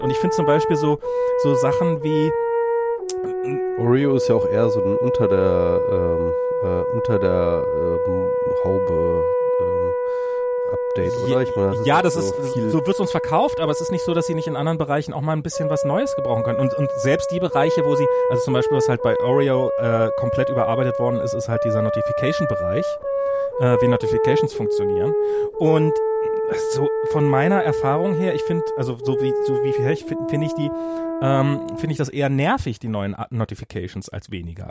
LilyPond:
\new Staff \with { instrumentName = "horn" } { \time 4/4 \tempo 4 = 60 a'4 b'4 ais'4 fis'4 | b'1~ | b'1~ | b'2.~ b'8 cis''8~ |
cis''4. b'4 a'8 b'8 cis''8~ | cis''4. d''4. cis''8 b'8 | a'8 gis'4 a'2~ a'8~ | a'4 gis'4 e'2 | }